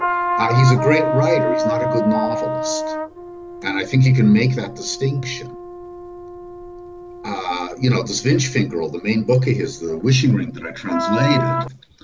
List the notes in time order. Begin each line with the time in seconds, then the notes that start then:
0.00 F4
0.76 D#4
3.09 F4
10.89 E4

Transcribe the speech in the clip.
Uh, he's a great writer. He's not a good novelist. And I think you can make that distinction uh, you know, the Vintshfingerl, the main book of his, the Wishing Ring that I translated,